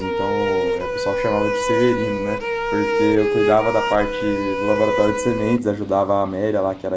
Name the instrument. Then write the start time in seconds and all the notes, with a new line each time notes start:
violin
0.00 A#4
0.79 B4
2.39 A#4
3.17 G#4
3.57 A#4
3.98 B4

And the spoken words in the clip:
Então é, o pessoal chamava de Severino, né? Porque eu cuidava da parte do laboratório de sementes, ajudava a Amélia lá que era